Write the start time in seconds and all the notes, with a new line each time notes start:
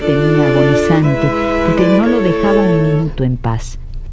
0.00 D4 F4 A4 D5
1.01 G#3 E4 B4 E5
1.77 D5
2.03 A3 A4 C#5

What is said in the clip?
tenía agonizante porque no lo dejaba un minuto en paz,